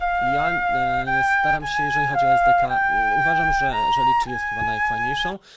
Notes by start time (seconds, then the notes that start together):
0.00 F5
1.05 G5
1.61 G#5
2.14 F5
2.68 G5
3.71 A#5
4.26 G#5